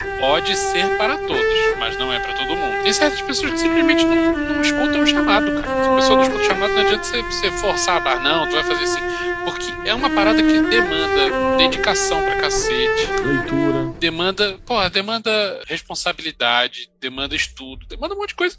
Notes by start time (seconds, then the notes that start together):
0.01 G4
1.34 A4
1.72 G4
3.47 E4
4.33 D4
5.65 C4
6.30 G#4
6.53 G4
6.93 F4
10.00 D#4
10.63 F4
10.85 G4
11.29 C4
11.74 G4
12.61 A4
13.05 G4
13.23 F4
13.46 E4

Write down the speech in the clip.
Pode ser para todos, mas não é pra todo mundo. Tem certas pessoas que simplesmente não, não escutam o chamado, cara. Se a pessoa não escuta o chamado, não adianta você, você forçar a barra, não, tu vai fazer assim. Porque é uma parada que demanda dedicação pra cacete. Leitura. Demanda, porra, demanda responsabilidade, demanda estudo, demanda um monte de coisa.